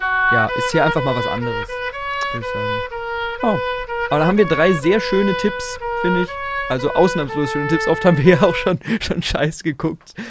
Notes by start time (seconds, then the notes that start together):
0.00 F#4
0.47 B4
0.71 A#4
0.96 B4
1.41 A#4
1.68 B4
1.92 C#5
2.41 B4
2.91 A#4
3.38 B4
3.87 A#4
4.09 B4
4.36 C#5
4.81 B4
5.80 A#4
6.27 C#5
6.77 B4
7.28 A4
8.23 B4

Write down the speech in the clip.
ja, ist hier einfach mal was anderes, würde ich sagen. Oh. Aber da haben wir drei sehr schöne Tipps, finde ich. Also ausnahmslos schöne Tipps. Oft haben wir ja auch schon, schon Scheiß geguckt.